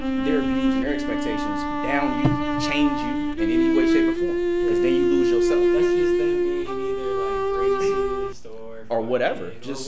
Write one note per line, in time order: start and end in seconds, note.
0.00 0.83 C4
0.86 3.36 D4
3.37 4.15 E4
4.15 6.65 F4
6.66 8.33 G4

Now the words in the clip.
their views and their expectations down you change you in any way shape or form because Yeah. then you lose yourself That's just them being either like racist or or whatever just